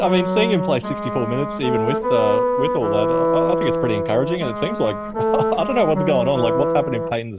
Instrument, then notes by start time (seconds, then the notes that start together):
bassoon
0.00 F#3
0.82 G#3
1.61 A3
2.01 B3
2.80 E3
4.39 G#3
5.13 A3
5.58 G#3
5.93 F#3
6.32 E3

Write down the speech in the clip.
I mean, seeing him play 64 minutes, even with uh, with all that, I, I, think it's pretty encouraging. And it seems like I don't know what's going on. Like, what's happened in Payten's